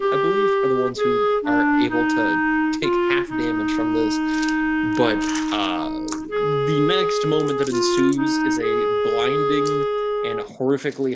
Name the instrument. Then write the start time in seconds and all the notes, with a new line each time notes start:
clarinet
0.00 G4
0.95 G#4
1.42 D4
1.88 D#4
2.79 F4
3.26 D#4
6.29 G#4
7.69 F4
8.14 D#4
8.59 G#4